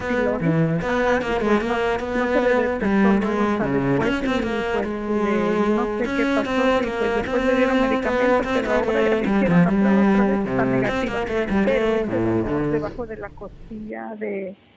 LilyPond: \new Staff \with { instrumentName = "cello" } { \time 4/4 \tempo 4 = 149 b4 e4 b4 ais8 gis8 | ais4 b2 g4 | gis4 cis4 cis'8 c'8 ais4 | gis2. cis'4 |
c'4 ais4 c'2 | b4 c'8 b8 a4 g8 f8 | g2 c4 c'8 ais8 | a8 g8 a4 a,4 d4 | }